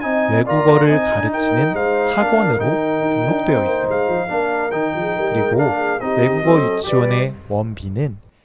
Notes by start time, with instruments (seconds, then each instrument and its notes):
0.00 tuba C4, trombone D#4, horn D#5, trumpet G#5
0.45 tuba A#3, trombone F4, horn D5, trumpet A#5
0.86 tuba C4, trombone D#4, horn D#5, trumpet G#5
1.13 tuba D4
1.30 tuba D#4, horn A#4, trumpet G5
1.73 tuba G#3, horn C5, trumpet F5
2.18 tuba A#3, trombone D4, horn A#4
2.58 tuba D#3, trombone D#4, trumpet G5
3.01 tuba D#4
3.25 tuba D4
3.45 tuba C4, horn C5
3.66 tuba A#3
3.88 tuba G#3, trumpet F5
4.07 tuba F3
4.28 tuba A#3, trombone D4, horn A#4
4.71 tuba D#3, trombone D#4, trumpet G5
4.95 tuba F3, horn G#4
5.15 tuba G3, horn A#4
5.33 tuba G#3
5.57 tuba A#3, trombone D4, trumpet F5
5.78 horn G#4
6.00 tuba C4, trombone D#4, horn G4, trumpet D#5
6.42 tuba F#3, trombone C4, horn A4
6.83 tuba G3, trombone G4, horn B4, trumpet D5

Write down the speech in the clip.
외국어를 가르치는 학원으로 등록되어 있어요. 그리고 외국어 유치원의 원비는